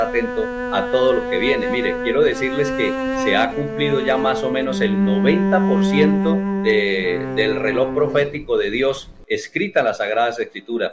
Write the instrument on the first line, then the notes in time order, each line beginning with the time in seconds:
cello
0.00 B3
2.32 C4
3.50 A3
4.67 G3
7.02 C3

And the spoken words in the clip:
atento a todo lo que viene. Mire, quiero decirles que se ha cumplido ya más o menos el 90% de, del reloj profético de Dios escrita en las Sagradas Escrituras.